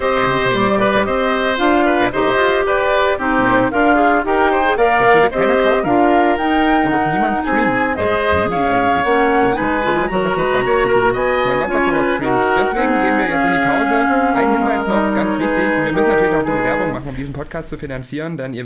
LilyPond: <<
  \new Staff \with { instrumentName = "flute" } { \time 4/4 \tempo 4 = 113 dis''4 d''4 dis''4 f''4 | dis''4 d''4 c''4 f''4 | g''4 f''4 dis''4 f''4 | g''4 fis''4 gis''4 dis''4 |
f''4 fis''4 gis''4 ais''4~ | ais''4 gis''2 fis''4~ | fis''4 f''2. | dis''8 cis''8 b'4 ais'4 b'4 | }
  \new Staff \with { instrumentName = "oboe" } { \time 4/4 c''4. b'8 c''4. b'8 | c''4 b'4 g'4 f'4 | ais'8 c''8 d''4 c''4 ais'4~ | ais'2 gis'4 c''4 |
cis''2 b'4 ais'8 b'8 | cis''8 ais'8 dis''4 cis''8 b'8 ais'4 | gis'2. ais'4~ | ais'4 gis'4 g'4 gis'4 | }
  \new Staff \with { instrumentName = "clarinet" } { \time 4/4 g'2. f'4 | g'2 dis'4 ais'8 gis'8 | g'8. gis'16 ais'4 g'4 f'4 | dis'2. gis'4~ |
gis'4 cis'4 dis'8 f'8 fis'4~ | fis'2 f'4 fis'4 | dis'4 cis'2. | dis'1 | }
  \new Staff \with { instrumentName = "bassoon" } { \time 4/4 c'4 g4 c'4 d'4 | dis'8 f'8 g'4 c'4 d'4 | dis'4 ais4 c'4 d'4 | dis'2 c'4 gis4 |
cis'4 ais4 gis4 fis8 gis8 | ais4 b4 cis'4 dis'4 | c'4 cis'4. c'8 ais8 gis8 | g4 gis4 dis4 gis4 | }
>>